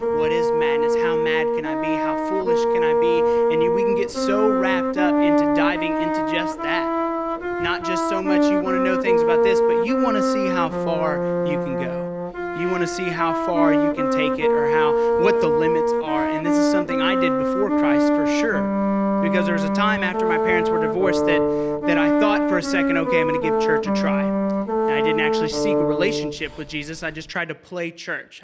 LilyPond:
\new Staff \with { instrumentName = "bassoon" } { \time 4/4 \tempo 4 = 73 ais2 dis'4 ais4~ | ais4 c'4 d'4 dis'4 | e'4 f'8 e'8 d'8 c'8 ais4 | c'4 f2 f'4 |
e'8 d'8 c'8 ais2 dis'8 | d'8 c'4 d'4 g4.~ | g8 a4 d4 d'4 cis'8 | b8 a8 g4 a4 d4 | }